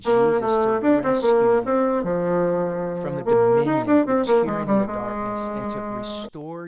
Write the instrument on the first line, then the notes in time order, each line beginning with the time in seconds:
bassoon
0.05 A#3
0.40 A3
0.81 D4
1.03 C4
1.21 A#3
1.65 C4
2.03 F3
3.24 A#3
3.64 D#4
3.86 D4
4.05 C4
4.26 A#3
4.45 G#3
4.66 G3
4.86 G#3